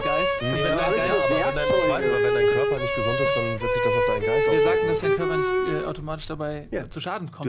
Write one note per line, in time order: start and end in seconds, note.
0.00 0.40 C#5
0.40 0.78 D#5
0.78 1.57 C#5
1.57 1.97 C5
2.00 2.77 G#4
2.77 3.57 C#5
3.60 4.20 B4
4.20 5.00 A4
5.02 5.19 G4
5.19 5.99 F#4